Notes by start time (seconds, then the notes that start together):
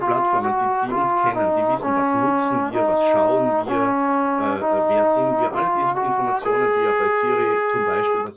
0.00 F4
0.43 F#4
0.90 F4
1.33 D#4
1.82 C#4
2.73 D#4
3.68 C#4
4.60 D#4
5.53 F4
5.95 F#4
6.44 G#4